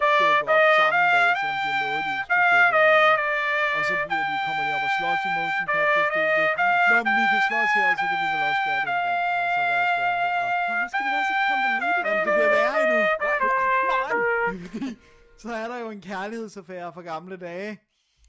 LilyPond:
\new Staff \with { instrumentName = "trumpet" } { \time 4/4 \tempo 4 = 132 d''4 dis''4 f''4 g''4~ | g''4 f''4 dis''4 d''4~ | d''4 g''2.~ | g''8 d''4 dis''4 f''4 g''8~ |
g''8 gis''4 g''2 f''8~ | f''1 | g''2 f''8 dis''8 d''4 | dis''4 d''8 c''4. ais'4 | }